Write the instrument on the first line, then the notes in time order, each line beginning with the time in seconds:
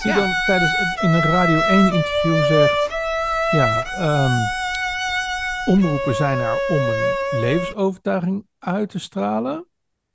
violin
0.00 F#5
0.97 E5
1.91 D5
2.90 E5
3.84 F#5
5.81 C#5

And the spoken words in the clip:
Die Ja. dan tijdens in een Radio 1 interview zegt: Ja, ehm, omroepen zijn er om een levensovertuiging uit te stralen.